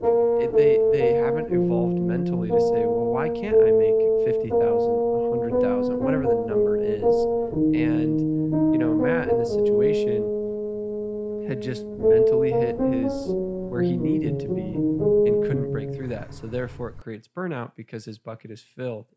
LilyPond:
\new Staff \with { instrumentName = "tuba" } { \time 4/4 \tempo 4 = 120 ais4 a4 ais4 f4~ | f4 ais2 a4~ | a4 ais2 b4 | c'8 ais8 gis4 ais4 dis4~ |
dis4 dis'4 b8 ais8 gis4~ | gis1 | a4 ais8 c'8 cis'8 fis4 f8 | dis8 cis8 fis8 dis8 gis4 cis4 | }